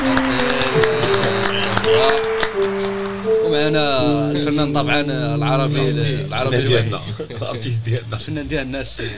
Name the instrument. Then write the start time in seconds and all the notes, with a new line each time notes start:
tuba
0.00 C4
0.36 B3
0.71 A3
1.04 G3
1.83 A3
2.53 G3
3.23 A3
3.98 D3